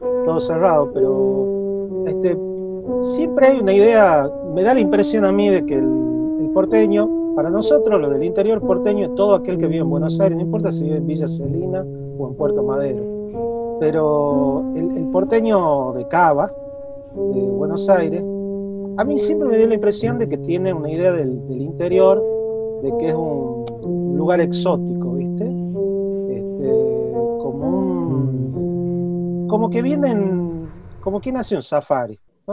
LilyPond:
\new Staff \with { instrumentName = "tuba" } { \time 4/4 \tempo 4 = 63 b4 g4 fis4 b4 | cis'4 d'4 dis'4 e'4 | a4 b4 e2 | cis4 gis4 ais4 c'4 |
cis'2 g2 | gis4 cis2 a4 | ais4 f2 g4 | a8 ais8 c'8 c8 f2 | }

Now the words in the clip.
todo cerrado, pero este, siempre hay una idea, me da la impresión a mí de que el, porteño, para nosotros, lo del interior porteño, todo aquel que vive en Buenos Aires, no importa si vive en Villa Celina o en Puerto Madero, pero el, porteño de Cava, de Buenos Aires, a mí siempre me dio la impresión de que tiene una idea del, interior, de que es un, lugar exótico, ¿viste? Este, como un. como que vienen. como quien hace un safari.